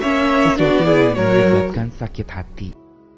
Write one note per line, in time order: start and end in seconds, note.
0.00 0.59 A#3
0.00 0.55 C#4
0.00 0.58 C#5
0.00 0.57 E5
0.55 1.16 B3
0.55 0.84 D4
0.55 0.85 F#4
0.55 1.14 D5
0.84 1.13 E4
0.84 1.13 G#4
1.14 1.73 F#3
1.14 1.72 F#4
1.14 1.73 A#4
1.14 1.72 C#5